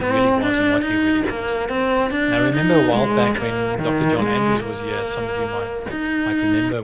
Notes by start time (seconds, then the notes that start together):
0.00 C4
0.41 D4
0.81 D#4
1.29 A#3
1.68 C4
2.10 D4
2.53 D#4
2.93 G#3
3.37 A#3
3.78 D#3
4.18 G#3
4.60 A#3
5.90 D#4